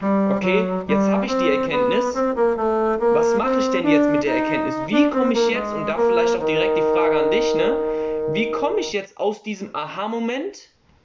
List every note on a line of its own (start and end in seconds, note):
0.01 0.41 G3
0.41 0.83 F#3
0.88 1.26 G3
1.26 1.69 C4
1.71 2.13 B3
2.14 2.35 C4
2.35 2.56 A#3
2.56 2.98 A3
2.99 3.41 A#3
3.42 3.82 C4
3.82 4.25 D4
4.25 4.89 D#4
4.91 5.12 D4
5.12 5.33 C4
5.33 5.52 A#3
5.52 5.95 G#3
5.95 6.38 A#3
6.38 8.92 D#3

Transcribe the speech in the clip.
okay, jetzt habe ich die Erkenntnis, was mache ich denn jetzt mit der Erkenntnis? Wie komme ich jetzt, und da vielleicht auch direkt die Frage an dich, ne? Wie komme ich jetzt aus diesem Aha-Moment,